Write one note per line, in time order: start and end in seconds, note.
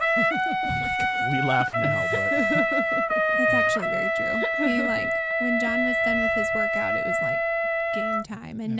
0.00 0.31 E5
0.31 1.69 F#5
1.73 3.09 E5
3.09 3.78 D#5
3.81 8.25 E5